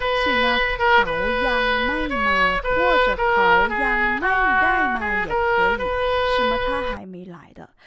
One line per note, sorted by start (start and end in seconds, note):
0.00 0.78 B4
0.78 1.05 A#4
1.06 2.09 B4
2.09 2.62 C#5
2.63 3.16 B4
3.17 3.69 A#4
3.69 4.21 G#4
4.21 5.00 F#4
5.00 5.26 G#4
5.29 5.78 A#4
5.78 6.96 B4